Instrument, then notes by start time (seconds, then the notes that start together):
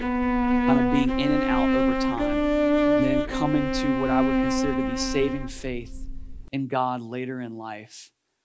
viola
0.00 B3
1.07 C4
2.18 D4
3.30 C4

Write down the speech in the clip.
kind of being in and out over time, and then coming to what I would consider to be saving faith in God later in life.